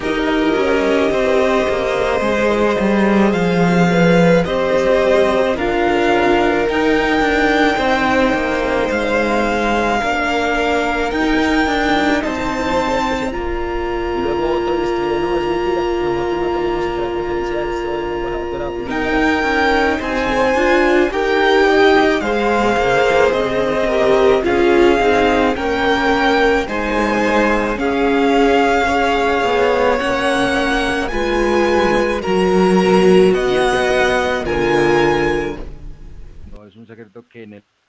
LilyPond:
<<
  \new Staff \with { instrumentName = "violin" } { \time 4/4 \tempo 4 = 54 dis''2. f''4 | dis''4 f''4 g''2 | f''2 g''4 a''4 | ais''1~ |
ais''4 g''4 gis''4 g''4 | f''4 dis''4 f''4 g''4 | gis''4 f''2 fis''4 | gis''4 ais''4 fis''4 gis''4 | }
  \new Staff \with { instrumentName = "violin" } { \time 4/4 ais'4 c''2~ c''8 b'8 | c''4 ais'2 c''4~ | c''4 ais'2 c''4 | d''1~ |
d''4 ais'4 c''4 ais'8 dis''8 | c''4. ais'8 gis'4 ais'4 | c''4 gis'4 cis''2 | b'4 ais'4 dis''4 ais'4 | }
  \new Staff \with { instrumentName = "viola" } { \time 4/4 g'2 gis'2 | g'4 f'4 dis'2~ | dis'4 d'4 dis'2 | f'1~ |
f'4 dis'4. f'8 g'4 | gis'4. g'8 f'8 dis'8 cis'4 | dis'4 cis'4 gis'4 cis'4 | f'4 fis'2 f'4 | }
  \new Staff \with { instrumentName = "cello" } { \time 4/4 dis'8 cis'8 c'8 ais8 gis8 g8 f4 | c'4 d'4 dis'8 d'8 c'8 ais8 | gis4 ais4 dis'8 d'8 c'4 | ais1~ |
ais4 dis'8 cis'8 c'8 d'8 dis'4 | gis8 ais8 c'4 cis'8 c'8 ais4 | gis4 cis'4. b8 ais4 | gis4 fis4 b4 d4 | }
>>